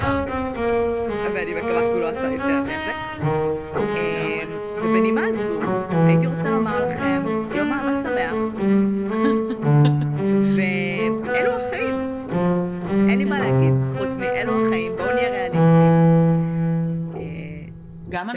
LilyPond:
\new Staff \with { instrumentName = "double bass" } { \time 4/4 \tempo 4 = 112 cis'8 c'8 ais4 gis4 ais4 | c'8 cis'8 dis'4 dis4 gis4~ | gis4 a4 gis8 fis8 e4 | a8 b8 cis'8 a8 d'8 cis'8 b8 a8 |
g4 a4 d4 g4~ | g8 a8 b4 c'4 f4 | g4 c4 c'8 b8 a4 | b4 e2. | }